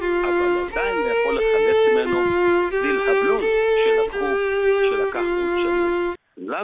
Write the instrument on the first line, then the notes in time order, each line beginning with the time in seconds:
violin
0.00 F4
0.71 A#4
1.38 A4
2.05 F4
2.71 G4
3.40 A4
4.12 G4
5.14 F4